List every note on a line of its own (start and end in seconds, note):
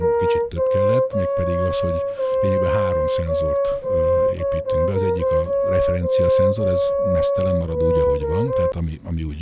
0.00 0.52 A#4
0.56 1.10 C5
1.10 2.16 C#5
2.16 3.26 C5
3.26 3.80 C#5
3.82 4.36 C5
4.37 4.64 C#5
4.65 4.92 C5
4.92 5.18 A#4
5.18 5.44 C5
5.44 5.99 C#5
6.01 6.55 C5
6.55 7.64 C#5
7.67 8.19 B4
8.19 8.46 A#4
8.46 8.72 C5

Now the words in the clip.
kicsit több kellett, mégpedig az, hogy lényegben három szenzort építünk be. Az egyik a referencia szenzor, ez mesztelen marad úgy, ahogy van, tehát ami, ami úgy